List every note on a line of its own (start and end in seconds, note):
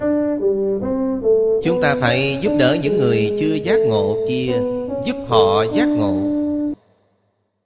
0.00 0.40 D4
0.40 0.81 G3
0.81 1.22 C4
1.22 1.63 A3
1.64 2.03 B3
2.03 2.44 C#4
2.45 2.83 D4
2.83 3.65 G#3
3.65 4.46 A3
4.47 4.88 B3
4.88 5.29 C#4
5.30 5.71 A3
5.71 6.73 D4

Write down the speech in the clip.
Chúng ta phải giúp đỡ những người chưa giác ngộ kia. Giúp họ giác ngộ.